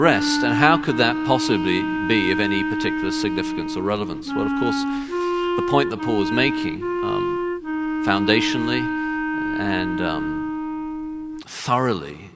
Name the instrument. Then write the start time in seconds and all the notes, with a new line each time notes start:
clarinet
0.00 D4
0.85 D#4
4.23 C#4
5.07 F4
5.95 D#4
6.77 F4
7.61 D#4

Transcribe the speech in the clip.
rest. And how could that possibly be of any particular significance or relevance? Well, of course, the point that Paul was making, um, foundationally and um, thoroughly,